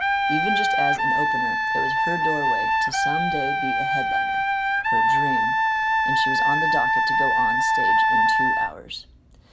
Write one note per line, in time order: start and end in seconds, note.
0.00 0.97 G5
0.98 2.91 A5
2.92 4.83 G5
4.83 8.71 A5